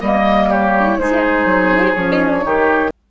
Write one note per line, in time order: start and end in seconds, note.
0.00 0.98 G3
0.00 0.98 A#3
0.00 0.48 D#5
0.00 0.51 D#5
0.49 0.97 G4
0.49 0.99 C#5
0.98 1.45 G#3
0.98 1.95 D#4
0.98 2.45 G#4
0.98 1.94 C5
1.45 1.93 F#3
1.94 2.44 F3
1.94 2.42 C#4
1.94 2.91 C#5
2.42 2.91 D#3
2.42 2.90 D#4
2.42 2.91 G4